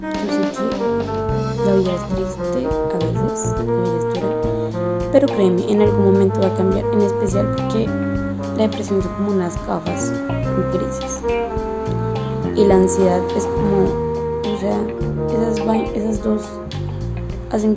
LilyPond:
\new Staff \with { instrumentName = "bassoon" } { \time 4/4 \tempo 4 = 115 dis'8 d'8 c'8 ais8 a4 ais8 gis8 | fis8 f8 dis4 a4 ais4 | dis4 f4 ais,4 ais4 | a4 ais4 c'4 cis'4 |
cis4 gis2 cis'4 | c'4. ais8 a2 | ais1 | ais,4 dis2 gis4 | }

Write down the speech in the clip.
Yo sé que la vida es triste a veces, la vida es dura, pero créeme, en algún momento va a cambiar, en especial porque la depresión es como unas gafas grises y la ansiedad es como o sea, esas, esas dos hacen